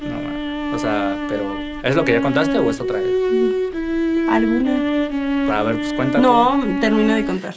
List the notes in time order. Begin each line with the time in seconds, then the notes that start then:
0.00 D4
1.85 C#4
2.79 F#4
3.73 E4
4.64 D4
5.10 C#4
5.56 D4
6.48 C#4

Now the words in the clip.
No, o sea, pero, ¿es lo que ya contaste o es otra? ¿Alguna? A ver, pues cuéntate. No, termina de contar.